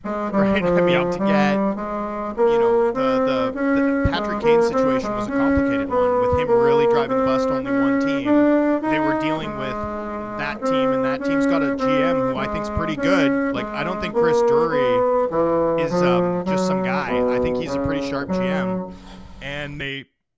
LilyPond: \new Staff \with { instrumentName = "bassoon" } { \time 4/4 \tempo 4 = 102 gis8 g8 f4 g4 gis4 | ais4 c'4 cis'4 gis8 ais8 | c'8 gis8 cis'4 b4 ais4 | c'4 cis'4 d'4 dis'4 |
gis2 c'4 cis'4 | c'4 gis4 cis'4 gis4 | ais4 b4 e4 f4 | fis4 b,4 cis4 fis4 | }